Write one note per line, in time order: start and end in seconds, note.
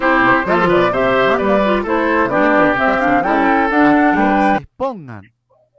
0.00 0.44 C4
0.00 0.44 E4
0.00 0.46 G4
0.00 0.67 C5
0.44 0.90 F3
0.44 0.91 F4
0.44 0.68 A4
0.68 0.91 B4
0.68 0.93 D5
0.90 1.36 C3
0.90 1.61 G4
0.90 1.37 C5
0.90 1.37 E5
1.37 1.85 G3
1.37 1.82 B4
1.37 1.83 D5
1.64 1.85 F4
1.82 2.28 A3
1.82 2.30 E4
1.82 2.28 A4
1.82 2.29 C5
2.28 2.74 B3
2.28 2.75 D4
2.28 3.23 G4
2.28 2.75 D5
2.75 2.99 C4
2.75 3.24 C4
2.75 3.00 E5
2.99 3.22 D4
2.99 3.22 F5
3.22 3.70 C#4
3.22 3.69 E4
3.22 4.16 A4
3.22 3.69 G5
3.70 4.14 D4
3.70 4.58 D4
3.70 4.16 F#5
4.14 4.58 G3
4.14 4.58 B4
4.14 4.58 G5